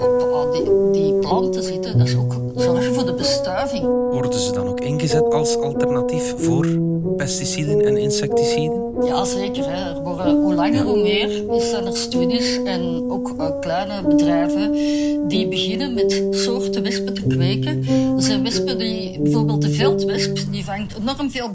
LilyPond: \new Staff \with { instrumentName = "tuba" } { \time 4/4 \tempo 4 = 94 b4 g4 fis4 b,4 | b4 cis'4 b2 | ais4 b4 e4 fis4 | gis4 ais4 b4 cis'4 |
d'4 gis4 ais4 b4~ | b4 cis'4 d'2 | fis4 g2 c4 | c'4 fis4 d4 g4 | }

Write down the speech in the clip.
op ah, die, die, planten zitten, dat ze ook zorgen voor de bestuiving. Worden ze dan ook ingezet als alternatief voor pesticiden en insecticiden? Ja, zeker. Hè. Er worden, hoe langer hoe meer zijn er studies en ook uh, kleine bedrijven die beginnen met soorten wespen te kweken. Er zijn wespen die, bijvoorbeeld de veldwesp, die vangt enorm veel